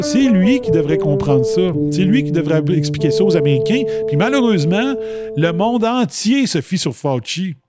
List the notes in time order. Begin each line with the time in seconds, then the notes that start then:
0.00 D4
0.23 C#4
0.42 B3
0.63 A3
0.88 G3
1.25 A3
1.71 D3
2.98 A3